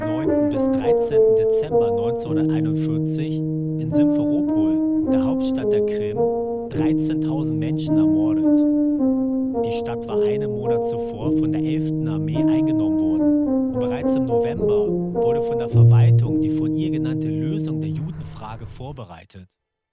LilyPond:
\new Staff \with { instrumentName = "tuba" } { \time 4/4 \tempo 4 = 107 dis'8 d'8 c'8 ais8 a4 ais4 | dis2. d'4 | dis'4 c'4 gis4 ais4 | dis2 dis'4 d'4 |
c'4 ais4 gis4 ais4 | dis2 dis'4. d'8 | c'8 b8 c'8 ais8 gis8 f8 ais4 | ais,4 dis2. | }